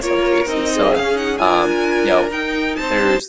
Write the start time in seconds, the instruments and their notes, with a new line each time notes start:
0.00 cello A#3, viola F4, violin A#4 C#5
0.46 cello C4, viola D#4, violin D#5
0.73 violin G#4
0.94 cello C#4, viola C#4, violin F5
1.14 viola D#4, violin F#5
1.37 cello D4, viola F4, violin A#4 G#5
2.29 viola D#4, cello D#4, violin G5
2.75 cello C4, violin C5 A5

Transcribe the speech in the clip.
some cases. So um, you know there's